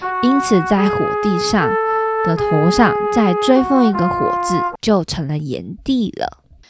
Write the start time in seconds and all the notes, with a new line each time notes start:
0.01 F#4
0.77 G#4
1.59 A4
2.36 G#4
3.55 F#4
3.94 F4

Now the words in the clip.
因此，在火地上的头上再追封一个“火”字，就成了炎帝了。